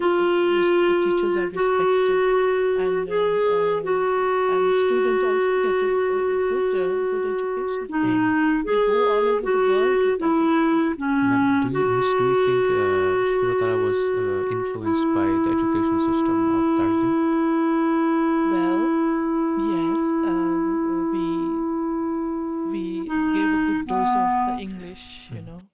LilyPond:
\new Staff \with { instrumentName = "clarinet" } { \time 4/4 \tempo 4 = 78 f'2 fis'2 | gis'4 fis'2.~ | fis'2~ fis'16 dis'4 gis'8.~ | gis'16 fis'4 e'4 cis'4 fis'8.~ |
fis'2.~ fis'16 e'8.~ | e'1~ | e'1~ | e'2 dis'4 b4 | }